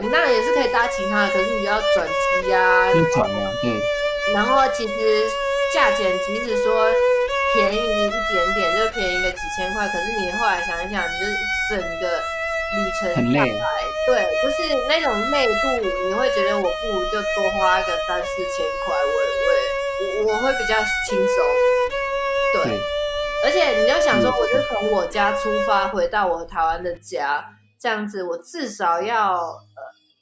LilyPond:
\new Staff \with { instrumentName = "violin" } { \time 4/4 \tempo 4 = 74 b'4 cis''4~ cis''16 d''16 cis''8 b'4 | d''2 cis''2 | b'4 cis''8 dis''8 e''4 fis''8 gis''8~ | gis''4. fis''4 e''4.~ |
e''8 dis''2 e''4 cis''8~ | cis''8 dis''2 cis''4.~ | cis''4 fis''4 b'4 cis''4 | d''2. cis''4 | }